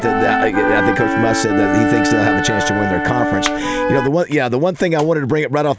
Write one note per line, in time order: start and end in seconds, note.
0.00 0.48 A3
0.00 0.50 C4
0.00 0.49 A4
0.00 0.50 F#5
0.50 0.96 B3
0.50 0.96 D4
0.50 0.96 G4
0.50 1.47 G5
0.96 1.44 C#4
0.96 1.44 E4
0.96 3.60 A4
1.47 2.41 D4
1.47 4.08 D4
1.47 3.61 F#5
2.41 3.12 D3
3.12 3.60 D4
3.60 4.08 B3
3.60 4.08 B4
3.60 4.08 G#5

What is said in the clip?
That, that, I think Coach Muss said that he thinks they'll have a chance to win their conference. You know, the one, yeah, the one thing I wanted to bring up right off